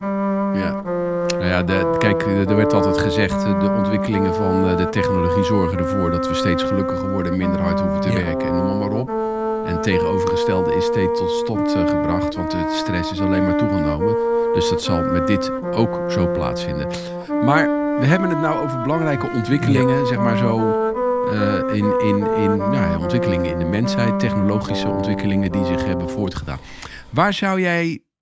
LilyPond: \new Staff \with { instrumentName = "bassoon" } { \time 4/4 \tempo 4 = 73 g4 f4 e4 d4 | g4 a4 b4 c'4~ | c'4 g4 c4 a4 | ais2 d'4 dis'4 |
d'4 ais4 c'4 f4~ | f4 d'4 e'4 f'4 | b8 g8 a8 b8 c'8 b8 a8 g8 | f4 g4 g,4 c4 | }